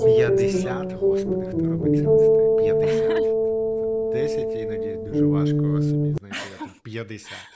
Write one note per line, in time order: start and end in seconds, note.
0.00 0.26 A3
0.26 0.52 G3
0.52 1.00 F#3
1.00 1.25 G3
1.28 1.53 F#3
1.53 1.78 E3
1.82 2.04 D3
2.04 5.11 A3
5.11 6.14 D3